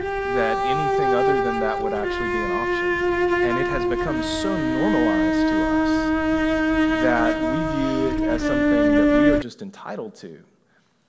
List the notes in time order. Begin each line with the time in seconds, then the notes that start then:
0.00 G4
2.03 F4
4.07 D#4
8.39 D4